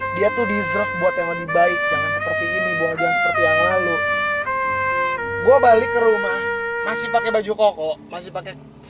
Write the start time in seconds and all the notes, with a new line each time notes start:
0.00 C5
1.47 D5
2.19 D#5
2.97 F5
3.34 D#5
3.70 D5
4.45 C5
5.17 A#4